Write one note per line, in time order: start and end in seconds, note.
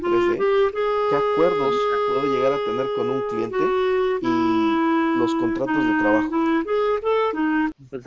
0.00 0.35 F4
0.36 0.71 G4
0.72 3.50 G#4
3.50 4.20 F#4
4.20 5.60 E4
5.64 6.29 D#4
6.29 6.63 E4
6.64 6.99 G#4
7.01 7.33 A4
7.33 7.68 D#4